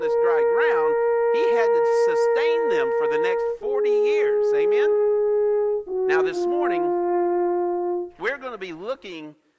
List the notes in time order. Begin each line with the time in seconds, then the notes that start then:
0.00 A#4
3.61 G#4
5.87 F#4
6.31 F4